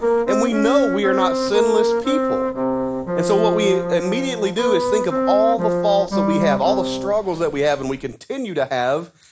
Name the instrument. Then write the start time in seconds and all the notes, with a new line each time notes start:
bassoon
0.00 A#3
0.25 C4
0.50 C#4
1.01 C4
1.52 A#3
2.03 C4
2.53 C3
3.06 F3
4.56 B3
5.09 C4
5.57 F3
6.10 G3
6.61 C3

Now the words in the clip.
and we know we are not sinless people. And so, what we immediately do is think of all the faults that we have, all the struggles that we have, and we continue to have